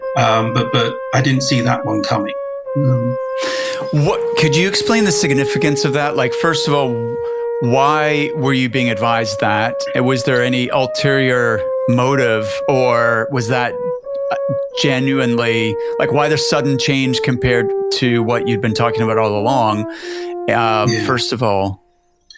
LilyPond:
\new Staff \with { instrumentName = "horn" } { \time 4/4 \tempo 4 = 90 c''2 cis''2 | c''2 ais'4 gis'4~ | gis'4 ais'2.~ | ais'4 cis''2. |
dis''4 c''4 cis''2 | ais'8 b'8 cis''4 b'8 ais'4.~ | ais'4. a'8 g'4 f'8 g'8 | a'4 d'8 e'8 f'2 | }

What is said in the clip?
um, but but I didn't see that one coming. Um, what could you explain the significance of that? Like, first of all, why were you being advised that? Was there any ulterior motive, or was that uh, genuinely like why the sudden change compared to what you'd been talking about all along? Um, yeah. First of all,